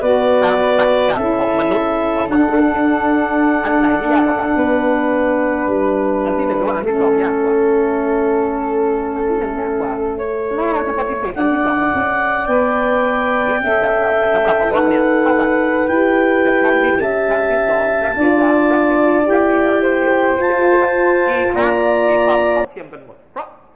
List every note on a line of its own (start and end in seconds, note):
0.00 1.15 B3
0.00 1.15 F#4
0.00 1.13 B4
0.00 1.14 D5
1.14 2.28 C#4
1.14 2.28 E4
1.14 4.56 A4
1.14 2.27 E5
2.28 4.54 D4
2.28 6.81 D4
2.28 5.69 F#5
4.56 5.66 B3
4.56 6.83 B4
5.66 6.79 G3
5.66 11.35 E5
6.81 11.34 A3
6.81 10.20 C#4
6.81 10.18 A4
10.18 12.46 A4
10.18 11.31 C#5
11.35 11.92 D4
11.35 13.62 D5
11.35 12.45 F#5
11.94 12.47 C#4
12.45 13.59 B3
12.45 13.59 B4
12.45 14.72 G5
13.59 14.72 C#4
13.59 15.89 A4
13.59 14.70 E5
14.70 15.87 D#4
14.70 16.97 B4
14.70 15.87 F#5
15.87 16.99 E4
15.87 18.15 G4
15.87 17.00 G5
16.99 18.12 C#4
16.99 18.15 E5
16.99 19.26 A5
18.15 19.27 D4
18.15 19.23 F4
18.15 19.82 D5
19.23 20.37 E4
19.23 20.36 G4
19.23 20.41 G5
19.82 21.51 C5
20.37 21.50 F4
20.37 21.54 A5
20.44 22.65 F4
21.54 22.65 A#3
21.54 22.65 D5
21.54 22.65 A#5